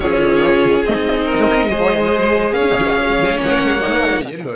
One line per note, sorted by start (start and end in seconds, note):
0.00 0.84 C#4
0.00 0.87 F4
0.00 1.25 G#4
0.00 0.85 C#5
0.84 1.68 C4
0.84 1.70 D#4
0.84 2.53 D#5
1.25 1.67 A#4
1.70 2.52 G#3
1.70 3.36 G#4
1.70 2.55 C5
2.52 3.37 C#4
2.52 4.21 C#5
2.52 3.37 F5
3.36 4.21 A#3
3.36 3.78 C#4
3.43 4.21 F#5
3.81 4.21 D#4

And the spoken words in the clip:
no, no, no. Que son gilipollas, no- ni- el chat ni lo Yo, leas. de, vez en cuando voy leyendo.